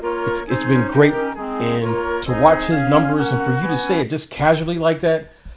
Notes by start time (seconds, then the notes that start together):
0.00 A#3 F4 A#4 C#5
0.46 C4 D#4 G#4 C5
0.71 C#4
0.90 D#4 G4 A#4
1.12 D#3 C#4
1.34 G#3 C4 D#4 G#4
1.80 A#3 F4 A#4 C#5
2.24 C4 D#4 G#4 D#5
2.70 C#4 F5
3.15 A#3 F#4 F#5
3.60 B3 G#5
3.82 C#4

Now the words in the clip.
It's it's been great, and to watch his numbers and for you to say it just casually like that,